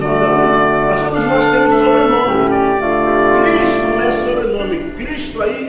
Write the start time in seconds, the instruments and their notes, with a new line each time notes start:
0.00 bassoon D3, clarinet A3, flute F#4, oboe D5
1.09 clarinet D4, flute A4, oboe F5
1.66 bassoon A3, oboe E5
2.22 bassoon A2, clarinet C#4, flute G4
2.50 oboe D5
2.77 bassoon D3, clarinet A3, flute F4